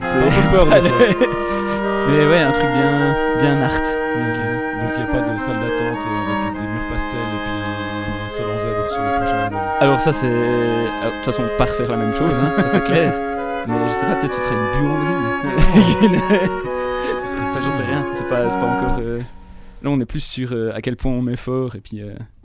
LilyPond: <<
  \new Staff \with { instrumentName = "flute" } { \time 4/4 \tempo 4 = 101 f''4 c''4 d''4 dis''4 | f''4 g''2.~ | g''4. gis''8 ais''4 gis''4~ | gis''2 dis''4 f''4 |
g''4 gis''2 dis''4 | f''2. fis''4 | gis''2 ais''2 | gis''2. fis''4 | }
  \new Staff \with { instrumentName = "oboe" } { \time 4/4 gis'8 ais'8 c''4 ais'2~ | ais'1~ | ais'4 c''4 cis''4 c''4~ | c''2. cis''8 c''8 |
ais'4 c''2. | cis''2~ cis''8 b'8 a'4 | d''4 cis''4. b'8 cis''8 ais'8 | dis''4 cis''4. b'8 ais'4 | }
  \new Staff \with { instrumentName = "clarinet" } { \time 4/4 c'4 f'2 g'4 | d'4 dis'2.~ | dis'1~ | dis'2 gis'2 |
dis'2. gis'4~ | gis'2. fis'4~ | fis'4 f'4 fis'2~ | fis'2 f'4 cis'4 | }
  \new Staff \with { instrumentName = "bassoon" } { \time 4/4 f8 g8 gis4. g4. | ais4 dis2. | dis'8 d'8 c'8 ais8 gis8 g8 gis4~ | gis2. cis'4 |
dis'4 gis2. | cis'2. d'8 cis'8 | b4 cis'4 fis2 | b4 cis'4 cis4 fis4 | }
>>